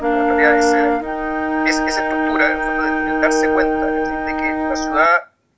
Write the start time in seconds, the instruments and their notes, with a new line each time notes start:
0.00 bassoon A#3, clarinet D4, oboe A#4, flute F5
1.00 bassoon D#4, clarinet D#4, flute G5
3.05 bassoon D#3
4.09 bassoon D#4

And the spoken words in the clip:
En realidad, ese, es, esa estructura, en el fondo, del, darse cuenta de que la ciudad,